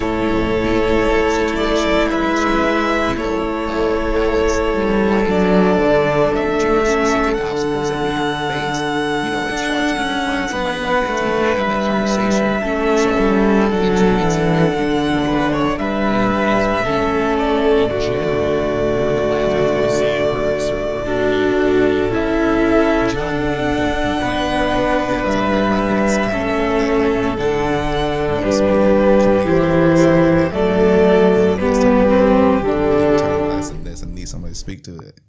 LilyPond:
<<
  \new Staff \with { instrumentName = "violin" } { \time 4/4 \tempo 4 = 57 cis''4. d''8 e''4 cis''4~ | cis''4 d''4 e''4 fis''4~ | fis''2. e''4~ | e''4 fis''2 e''4~ |
e''8 d''2.~ d''8~ | d''4 e''4 fis''2 | e''2 fis''4 b'4 | c''4 d''4 b'4 a'4 | }
  \new Staff \with { instrumentName = "violin" } { \time 4/4 a'2 b'4 a'4~ | a'1~ | a'2 b'2 | a'2~ a'8 b'16 cis''16 b'4 |
a'4 fis'2. | a'2. b'4~ | b'4 a'2 g'4~ | g'4 a'4 g'2 | }
  \new Staff \with { instrumentName = "viola" } { \time 4/4 e'1~ | e'4 d'4. cis'8 d'4~ | d'1 | cis'4 d'2. |
cis'4 a2. | fis'4 e'4 d'2~ | d'4 cis'4 d'2 | e'4 a4 b8 c'8 d'4 | }
  \new Staff \with { instrumentName = "cello" } { \time 4/4 a,4 a4 gis4 a4~ | a8 g8 fis8 d8 a4 d4~ | d4 d'8 cis'8 b8 a8 g4 | a8 g8 fis8 e8 d4 g4 |
a4 d2. | d'4 cis'4 d'4 b4 | g4 a4 d4 g4 | e4 fis4 g4 d4 | }
>>